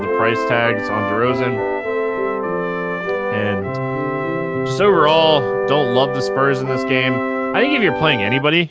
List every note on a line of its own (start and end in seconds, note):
0.00 0.63 A3
0.00 0.32 F4
0.00 0.60 C5
0.07 0.62 C4
0.32 0.62 E4
0.62 1.23 B3
0.62 1.23 D4
0.62 0.90 G4
0.62 1.22 D5
0.90 1.20 F4
1.23 1.56 C4
1.23 1.53 E4
1.23 1.81 G4
1.23 2.42 E5
1.55 1.84 B3
1.55 1.83 D4
1.81 2.14 A3
1.81 3.03 C4
1.81 3.01 A4
2.16 2.44 G3
2.42 3.03 F3
2.42 3.62 D5
3.03 3.63 G3
3.03 3.63 B3
3.03 8.43 G4
3.62 3.93 C3
3.62 4.83 C4
3.62 4.82 E5
3.93 4.23 D3
4.23 4.53 E3
4.53 4.83 C3
4.83 6.62 G3
4.83 6.63 B3
4.83 6.65 D5
6.62 7.82 C4
6.62 7.84 C4
6.62 7.54 E5
7.54 7.82 F5
7.82 8.43 B3
7.82 8.43 D4
7.82 8.42 G5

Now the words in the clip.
the price tags on DeRozan, and just overall, don't love the Spurs in this game. I think if you're playing anybody,